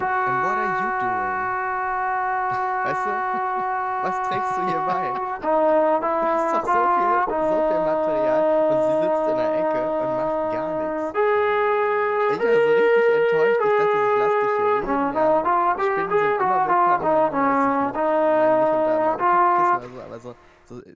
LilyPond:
\new Staff \with { instrumentName = "trombone" } { \time 4/4 \tempo 4 = 97 fis'1~ | fis'1~ | fis'8. dis'4 e'4 f'4 dis'16~ | dis'1~ |
dis'2 gis'2 | ais'2 gis'2 | cis'8 dis'8 f'8 g'8 gis'8 fis'8 f'8 dis'8 | cis'4 dis'2 f'4 | }